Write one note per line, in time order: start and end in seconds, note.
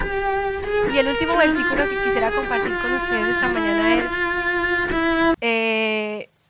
0.00 0.64 G4
0.64 0.86 G#4
0.89 1.33 A#4
1.33 1.55 D#4
1.55 1.77 F4
1.79 2.23 G4
2.23 2.44 G#4
2.44 2.66 G4
2.66 3.54 F4
3.54 3.98 E4
4.00 4.89 F4
4.91 5.34 E4